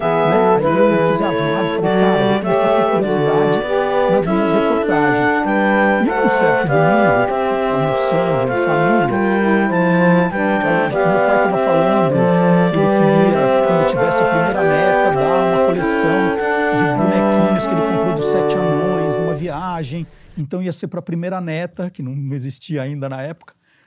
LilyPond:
<<
  \new Staff \with { instrumentName = "clarinet" } { \time 4/4 \tempo 4 = 99 e''4 b'4 cis''4 d''4 | e''4 d''2 e''4 | fis''4 g''4 fis''4 f''4 | e''2 f''4 g''4 |
a''4 g''4 f''4 e''4 | d''2 e''4 f''4 | g''4 e''4 g''4 fis''4 | e''2 d''2 | }
  \new Staff \with { instrumentName = "horn" } { \time 4/4 gis'8 a'8 b'8 gis'8 a'2 | cis''8. b'16 a'4 b'4 a'4~ | a'4 b'4 c''4 d''4 | c''2. ais'4 |
c''4 b'8 c''8 d''4 c''4~ | c''4 b'4 c''2 | d''4 c''4 a'2 | b'4 a'2. | }
  \new Staff \with { instrumentName = "saxophone" } { \time 4/4 b4 e'2 fis'4 | g'4 fis'4 g'4 e'4 | d'2 a'4 g'4~ | g'2 f'4. e'8~ |
e'4 d'4 g'2 | a'4 g'2 a'4 | g'2 e'4 d'4~ | d'4 cis'4 fis'2 | }
  \new Staff \with { instrumentName = "cello" } { \time 4/4 e8 fis8 gis8 e8 a4 fis8 g8 | a4 d4 b4 cis'4 | d'4 g4 a4 b4 | c'4 ais4 a4 g4 |
f4 g8 a8 b4 c'4 | f4 g4 c'8 b8 a4 | b4 c'4 cis'4 d'4 | g4 a4 d2 | }
>>